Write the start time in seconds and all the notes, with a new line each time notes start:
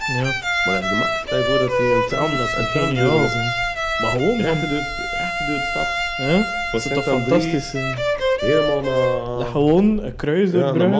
0.00 A5
0.24 G5
0.42 F5
0.81 E5
1.27 D5
1.67 B4
2.10 E5
2.94 F5
3.76 E5
4.18 F5
7.74 E5
7.96 D5
8.19 C5
8.38 D5
8.83 C5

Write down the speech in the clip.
Ja. Maar dat is de max. Stel je voor dat er hier een tram, Tram, dat is een geniaal. Maar gewoon Rechten van... door, door de stad. Ja? Dat is toch fantastisch. zijn. Helemaal naar... Dat gewoon een kruis ja, naar doorbruggen.